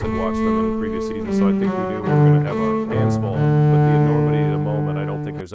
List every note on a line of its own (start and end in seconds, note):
0.02 1.25 A3
1.25 1.65 G3
1.65 2.07 F#3
2.07 2.48 D3
2.50 2.92 A3
2.92 3.34 A2
3.34 5.41 D3